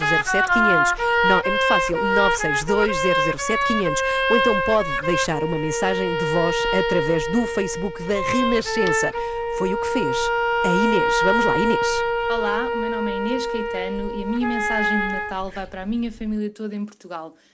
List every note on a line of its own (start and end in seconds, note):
0.00 0.23 G#4
0.26 0.47 F#4
0.47 0.95 F4
0.98 1.43 A#4
1.43 1.91 C5
1.94 2.38 A#4
2.38 2.62 G#4
2.67 2.87 A#4
2.87 3.35 C5
3.37 3.83 C#5
3.83 4.78 C5
4.78 5.02 C#5
5.02 5.26 C5
5.30 8.13 A#4
8.13 8.61 C5
8.64 9.12 A4
9.13 14.40 A#4
14.40 15.36 G#4